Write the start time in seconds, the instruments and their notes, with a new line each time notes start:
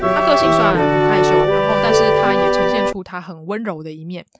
0.00 tuba F#3, cello G4, saxophone C#5, clarinet E5
0.40 tuba E3
0.73 tuba D3, cello F#4, saxophone A4, clarinet D5
1.45 tuba G3, cello G4, saxophone B4
1.87 tuba A3
2.23 tuba B3